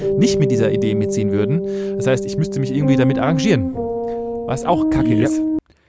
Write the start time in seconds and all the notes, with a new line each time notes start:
0.00 G3
2.80 C4
3.74 A#3
4.67 D#4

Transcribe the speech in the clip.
nicht mit dieser Idee mitziehen würden. Das heißt, ich müsste mich irgendwie damit arrangieren. Was auch kacke Ja. ist.